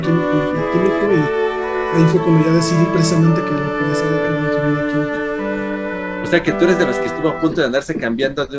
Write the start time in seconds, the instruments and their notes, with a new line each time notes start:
0.00 bassoon B3, cello D4, violin F#4, trumpet D5
0.55 cello E4, violin G#4
1.05 bassoon A3, violin A4
1.11 cello F#4
1.62 violin B4
2.14 cello E4, violin A4, trumpet C#5
2.69 bassoon G3
3.21 bassoon F#3, cello D4, trumpet D5
3.75 bassoon E3
4.29 bassoon D3
5.37 bassoon G3, trumpet B4
5.91 bassoon F#3
6.44 bassoon G3, cello B3, violin G4, trumpet E5
6.97 bassoon E3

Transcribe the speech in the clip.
químico y, y químico, y ahí fue cuando ya decidí precisamente que lo que quería hacer era ingeniería química. O sea que tú eres de los que estuvo a punto de andarse cambiando de